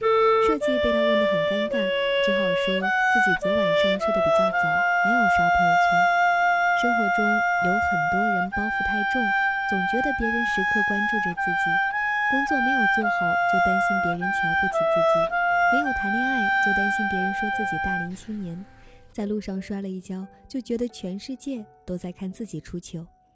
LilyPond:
\new Staff \with { instrumentName = "clarinet" } { \time 4/4 \tempo 4 = 106 a'4 d''2 cis''4~ | cis''4 fis''4 d''4 e''4 | f''1~ | f''2. g''4~ |
g''2 gis''2 | g''4 gis''4 g''4 f''4~ | f''4 g''4 e''4 f''4 | g''1 | }